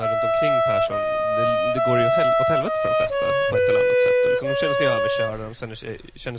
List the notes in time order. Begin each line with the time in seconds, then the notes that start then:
0.00 E5
0.89 D#5
1.75 E5
2.64 D#5
3.09 C#5
3.52 B4
4.43 C#5